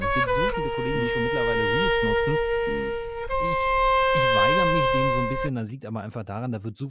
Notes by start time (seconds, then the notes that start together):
0.00 C#5
0.26 B4
0.52 A#4
3.29 C5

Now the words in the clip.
Es gibt so viele Kollegen, mhm. die schon mittlerweile Reels nutzen. Mhm. Ich, ich weigere mich dem so ein bisschen, das liegt aber einfach daran, da wird so